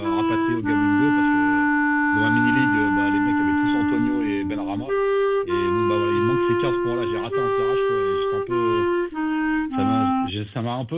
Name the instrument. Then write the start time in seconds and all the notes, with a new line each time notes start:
clarinet
0.00 E4
0.61 D4
4.85 G4
5.45 F4
7.29 G4
8.47 F4
9.11 D#4
9.68 C4